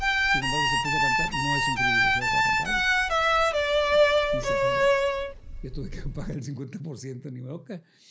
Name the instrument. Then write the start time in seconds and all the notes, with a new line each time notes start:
violin
0.00 G5
0.41 A#5
0.84 A5
1.32 A#5
1.76 G5
2.20 A5
2.65 F#5
3.09 E5
3.53 D5
4.43 C#5